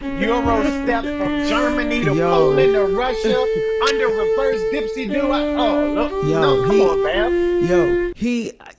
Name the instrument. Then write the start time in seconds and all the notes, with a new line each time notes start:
viola
0.01 C#4
1.03 D4
2.01 G4
3.05 A4
5.08 D4
6.10 G4
7.13 F4